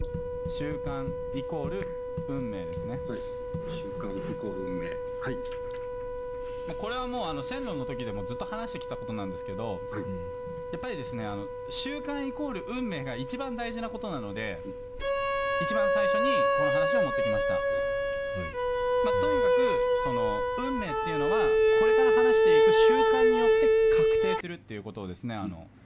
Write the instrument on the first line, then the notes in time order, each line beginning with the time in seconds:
violin
0.00 B4
15.00 C#5
18.52 B4
20.86 A4